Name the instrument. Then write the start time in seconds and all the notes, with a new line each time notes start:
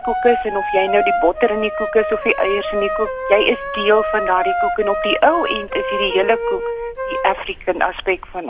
flute
0.00 F#5
0.46 G#5
0.86 F5
1.33 D#5
2.20 C#5
2.62 D#5
3.05 C5
3.49 C#5
3.90 D#5
4.34 F5
4.77 D#5
5.23 C#5
5.70 C5
6.08 A#4
6.95 C5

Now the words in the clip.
koek is en of jy nou die botter in die koek is of die eiers in die koek, jy is deel van daardie koek en op die ou end is hierdie hele koek die African aspek van